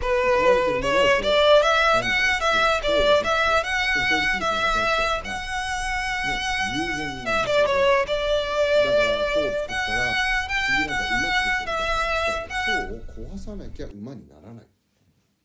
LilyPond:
\new Staff \with { instrumentName = "violin" } { \time 4/4 \tempo 4 = 149 b'2 cis''4 d''4 | e''4 fis''4 e''4 d''4 | e''4 fis''2 e''4~ | e''4 fis''2.~ |
fis''2 e''8 d''8 cis''4 | d''1 | fis''2 g''4 fis''4~ | fis''4 e''2 fis''4 | }